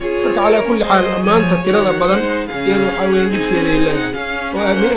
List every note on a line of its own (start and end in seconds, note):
0.00 0.19 C#4
0.00 0.61 F4
0.00 0.39 G#4
0.00 0.82 C#5
0.20 0.41 C4
0.39 0.81 A#3
0.39 0.80 A#4
0.61 0.81 C#4
0.81 1.01 G#3
0.81 1.63 G#4
0.81 1.23 C5
0.81 1.23 D#5
1.01 1.21 F#3
1.23 1.65 F3
1.23 2.06 C#5
1.23 1.64 G#5
1.63 2.06 D#3
1.63 2.04 F#4
1.63 2.47 F#5
2.06 2.48 G#3
2.06 2.49 D#4
2.06 2.46 C5
2.46 2.91 C#3
2.46 3.30 C#4
2.46 4.53 G#4
2.46 3.09 F5
2.91 3.30 C#4
3.10 3.31 F#5
3.30 4.12 C4
3.30 3.50 D#4
3.30 3.93 G#5
3.50 3.71 C#4
3.73 4.11 D#4
3.93 4.13 F#5
4.11 4.94 C#4
4.11 4.56 C#4
4.11 4.54 F5
4.55 4.96 A#3
4.55 4.75 A#4
4.55 4.96 F#5
4.75 4.95 C5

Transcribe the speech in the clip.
Marka calaa kulli xaal ammaanta tirada badan iyadu waxaa weeyaan dhibkeeday leedahay. Oo